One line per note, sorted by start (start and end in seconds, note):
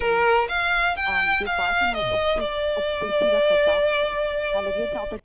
0.00 0.48 A#4
0.48 0.96 F5
0.96 1.44 G5
1.46 1.94 F5
1.94 2.40 D#5
2.40 5.16 D5